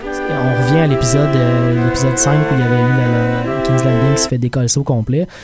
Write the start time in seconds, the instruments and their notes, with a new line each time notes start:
0.00 cello B3, viola D4, violin G4, clarinet G5
0.85 cello C4, viola E4, clarinet E5
1.73 cello B3, violin C5, clarinet F#5
2.19 cello A3
2.58 cello B3, viola D#4, violin B4
3.02 cello C4
3.42 viola E4, violin G4, clarinet E5
3.86 violin A4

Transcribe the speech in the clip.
On revient à l'épisode euh, l'épisode 5 où il y avait eu le, le- le King's Landing qui se fait décoller au complet.